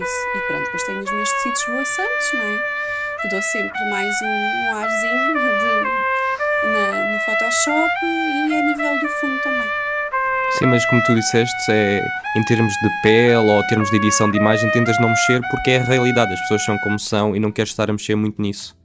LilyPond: \new Staff \with { instrumentName = "trumpet" } { \time 4/4 \tempo 4 = 113 b'2 cis''4 d''4~ | d''2 e''4 fis''4 | g''4 e''4 d''4 c''4 | d''4 e''4. f''8 g''4 |
f''8 e''8 d''2 c''4 | e''4 fis''2 gis''4~ | gis''4 fis''4 cis''4 dis''4 | f''4 fis''2. | }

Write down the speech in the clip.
isso. E pronto, depois tenho os meus tecidos voaçantes, não é? Que dou sempre mais um, um arzinho de, na, no Photoshop e a nível do fundo também. Sim, mas como tu disseste, é, em termos de pele ou termos de edição de imagem, tentas não mexer porque é a realidade, as pessoas são como são e não queres estar a mexer muito nisso.